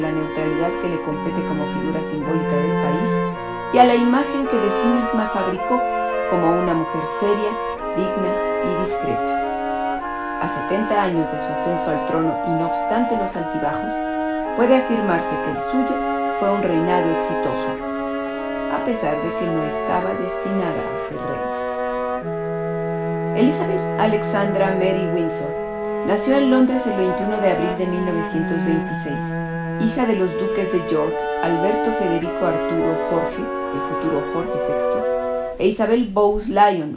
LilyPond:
<<
  \new Staff \with { instrumentName = "flute" } { \time 4/4 \tempo 4 = 54 ais'2 c''4 cis''4 | dis''4 f''8 dis''8 cis''4 dis''4 | f''8 fis''8 gis''4 fis''4 f''4 | fis''4 gis''4 f''4 gis''4 |
e''2. dis''4 | e''1 | fis''4 gis''2 cis''4 | fis''4 e''4 cis''4 d''8 e''8 | }
  \new Staff \with { instrumentName = "violin" } { \time 4/4 f'4 ais'4 a'4 ais'4 | a'8 ais'8 c''4 ais'4 gis'4~ | gis'4 ais'2.~ | ais'4 gis'2.~ |
gis'4 cis''2 b'4~ | b'1~ | b'2. a'4~ | a'4 gis'4 fis'2 | }
  \new Staff \with { instrumentName = "trombone" } { \time 4/4 cis'2 f'2 | fis'4 f'2 dis'4 | cis'8 dis'8 f'4 dis'4 d'4 | dis'2 cis'4 dis'4 |
cis'8 dis'8 e'8 fis'8 g'4 fis'4 | gis'1 | dis'4 e'2. | d'4 e'8 d'8 cis'4 b4 | }
  \new Staff \with { instrumentName = "cello" } { \time 4/4 ais4 fis4 f4 ais,8 cis'8 | c'8 ais8 a4 ais4 c'4 | cis'4 d'4 c'4 ais4 | dis'4 c'4 cis'4 c'4 |
cis'4 a4 ais4 b4 | e2. gis4 | b8 a8 gis8 fis8 e4 a4 | d'4 cis'8 b8 ais4 b4 | }
>>